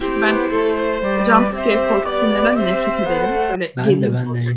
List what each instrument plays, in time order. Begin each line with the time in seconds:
0.00 cello C4, viola E4, violin G4, flute C5
0.25 cello B3
0.50 cello A3, violin A4
0.77 violin C5
1.01 cello G3, viola G4, flute D5
1.26 violin B4
1.51 cello C4, violin C5, flute E5
2.03 cello B3, flute D5, violin D5
2.52 cello C4, violin C5, flute E5
3.03 cello B3, viola A4, flute F#5
3.29 cello A3